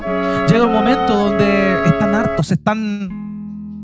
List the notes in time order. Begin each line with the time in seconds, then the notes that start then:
0.00 C#4 G#4 C#5 E5
0.60 C4 A4 D#5 F#5
1.18 C#4 G#4 C#5 E5